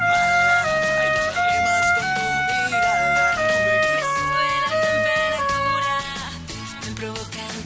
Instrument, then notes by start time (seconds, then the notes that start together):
trumpet
0.00 F5
0.63 D#5
1.35 F5
2.01 F#5
2.71 F5
3.36 D#5
4.01 C#5
4.69 D#5
5.37 C#5